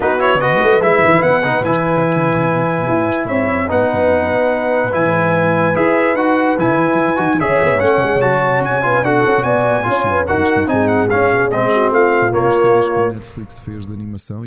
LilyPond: <<
  \new Staff \with { instrumentName = "trumpet" } { \time 4/4 \tempo 4 = 146 b'8 cis''8 dis''4 e''4 fis''4 | gis''1 | e''4 fis''2. | gis''2 e''4 fis''4 |
gis''2 e''4 fis''4 | a''4 gis''4 fis''4 gis''4~ | gis''4 fis''4 gis''8 fis''8 f''4 | dis''4 f''4 cis''2 | }
  \new Staff \with { instrumentName = "horn" } { \time 4/4 fis'4 b'2.~ | b'1 | cis''4 b'2.~ | b'1~ |
b'2 cis''2~ | cis''4. b'8 a'4 d''4 | cis''8 b'8 ais'4 gis'2~ | gis'8 fis'8 f'2. | }
  \new Staff \with { instrumentName = "trombone" } { \time 4/4 dis'8 e'8 fis'4 e'4. dis'8 | e'1~ | e'4 dis'2. | e'2 gis'4 fis'4 |
e'4. fis'8 gis'4 cis'4 | fis'4. f'8 fis'2 | f'4 fis'4 dis'4 cis'4 | c'2 ais2 | }
  \new Staff \with { instrumentName = "tuba" } { \time 4/4 b4. a8 gis8 e8 b4 | e2. e'4 | c'4 b2. | e2 e'4 dis'4 |
e'4. dis'8 cis'8 b8 a8 gis8 | fis4 cis'4 d'8 cis'8 b4 | cis'4 dis'4 c'4 cis'4 | gis4 a4 ais2 | }
>>